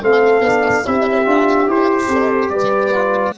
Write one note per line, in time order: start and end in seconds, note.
0.00 0.40 A3
0.00 0.42 C4
0.00 0.85 A4
0.00 0.86 F5
0.40 0.81 B3
0.40 0.84 D4
0.84 1.26 C4
0.84 1.25 E4
0.84 2.09 G4
0.84 1.69 E5
1.25 1.67 D4
1.25 1.66 F4
1.67 2.07 E4
1.67 2.92 G4
1.67 2.49 C5
2.07 2.49 C4
2.07 2.50 A4
2.49 3.32 G3
2.49 3.32 B4
2.49 3.32 D5
2.94 3.32 F4